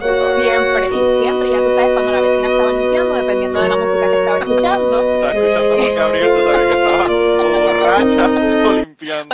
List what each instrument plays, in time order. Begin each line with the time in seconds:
0.00 tuba A#3, clarinet F#4, horn C#5, violin F#5
0.90 tuba B3, horn B4, violin D#5
3.53 horn A#4, violin C#5
3.59 tuba F#3
4.43 tuba B3, horn B4, violin D#5
5.31 tuba G#3, clarinet G#4, horn C5
6.19 tuba A3, clarinet F4, violin F5
7.07 tuba A#3, horn A#4, violin D5
7.93 tuba C4, clarinet D#4, violin D#5
8.40 horn A4